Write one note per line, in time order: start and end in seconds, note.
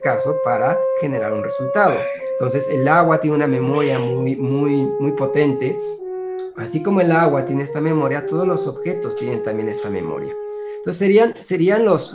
0.00 1.09 C5
1.09 2.18 C#5
2.19 3.28 C5
3.30 4.34 A#4
4.34 5.98 G#4
5.98 6.53 F#4
6.55 7.64 F4
7.66 8.19 A#4
8.19 8.73 G4
8.73 10.91 G#4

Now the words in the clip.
caso, para generar un resultado. Entonces, el agua tiene una memoria muy, muy, muy potente. Así como el agua tiene esta memoria, todos los objetos tienen también esta memoria. Entonces, serían, serían los,